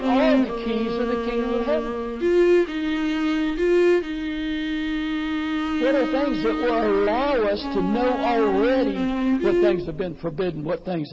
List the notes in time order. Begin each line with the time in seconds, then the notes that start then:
0.00 C4
0.47 A#3
2.21 F4
2.67 D#4
3.57 F4
4.01 D#4
7.61 C#4
8.94 C4
9.39 F4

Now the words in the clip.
are the keys of the kingdom of heaven? What are things that will allow us to know already what things have been forbidden, what things